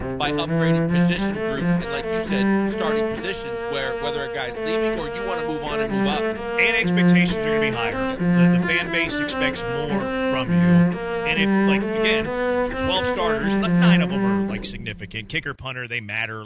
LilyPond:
\new Staff \with { instrumentName = "cello" } { \time 4/4 \tempo 4 = 132 c8 d8 e4 f8 g8 a8 f8 | ais8 a8 g4 a4 ais4~ | ais2 a4 ais4~ | ais8 a8 g8 a8 ais4 f4 |
a4 ais8 c'8 f4 f'8 e'8 | d'8 c'8 ais8. g16 c'4 f4 | ais4 g4 a4 b4 | c'8 b8 a8 g8 f4 g4 | }